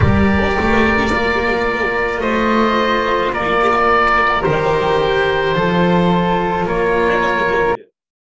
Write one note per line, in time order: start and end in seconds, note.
0.00 0.57 G3
0.00 1.09 G4
0.00 2.22 A#4
0.00 2.20 D5
0.59 1.11 A3
1.11 2.20 A#3
1.11 4.45 F4
2.20 3.31 A3
2.20 3.33 C5
2.20 3.31 D#5
3.31 4.43 A#3
3.31 5.55 A#4
3.31 4.43 D5
4.43 5.55 D#3
4.43 5.55 G4
4.43 6.65 C5
5.55 6.66 F3
5.55 7.75 F4
5.55 6.67 A4
6.66 7.75 A#3
6.66 7.75 A#4
6.66 7.75 C#5